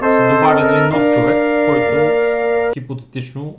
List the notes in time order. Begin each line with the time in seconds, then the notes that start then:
0.00 C4 A4 C5 D#5
0.47 A#4
0.91 D4 A#4 D5 F5
1.87 A#3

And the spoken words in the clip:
се добавя нали, нов човек, който хипотетично